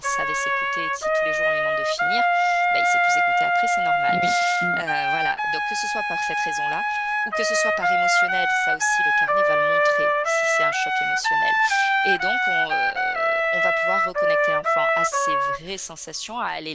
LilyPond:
\new Staff \with { instrumentName = "trumpet" } { \time 4/4 \tempo 4 = 123 cis''2 dis''2 | f''1~ | f''2 g''4 gis''4~ | gis''2. dis''4 |
f''4 fis''4 gis''4 d''4~ | d''4 e''4 fis''4 a''4 | g''4 fis''4 g''8 fis''8 e''4~ | e''4 d''4 e''4 cis''4 | }